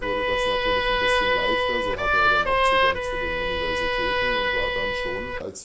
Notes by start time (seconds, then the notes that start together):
0.01 B4
1.97 D5
2.45 C5
2.94 B4